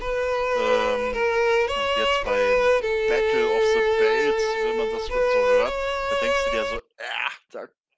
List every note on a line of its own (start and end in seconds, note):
0.00 1.12 B4
1.12 1.67 A#4
1.67 2.24 C#5
2.25 2.81 B4
2.81 5.08 A4
5.09 5.65 B4
5.65 6.78 C#5